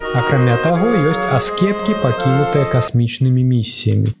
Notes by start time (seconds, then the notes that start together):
0.00 D#3 F#4 A#4 D#5
0.37 C5
0.70 F3 G#4 C#5 F5
1.08 F#3
1.45 G#3 C5 D#5
1.80 F#3
2.16 F3 A4 F5
2.53 D#5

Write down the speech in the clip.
Акрамя таго, ёсць аскепкі пакінутыя касмічнымі місіямі.